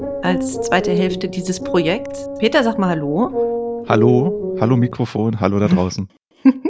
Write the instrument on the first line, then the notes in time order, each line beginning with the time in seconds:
tuba
0.00 C#4
0.24 C4
0.54 A#3
0.78 G#3
1.08 F#3
1.60 C#4
3.32 A#3
3.89 G#3
4.40 F#3